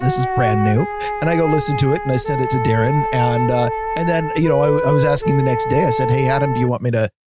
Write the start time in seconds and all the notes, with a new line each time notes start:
0.00 F#4
0.74 G#4
2.24 A4
4.42 B4
5.21 A4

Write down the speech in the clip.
This is brand new." And I go listen to it, and I send it to Darren, and uh, and then you know I, I was asking the next day. I said, "Hey Adam, do you want me to